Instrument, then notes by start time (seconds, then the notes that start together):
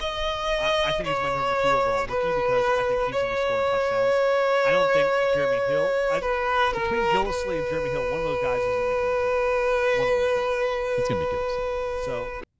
violin
0.00 D#5
1.04 C#5
2.08 B4
3.12 C#5
6.22 B4
6.73 A#4
7.25 B4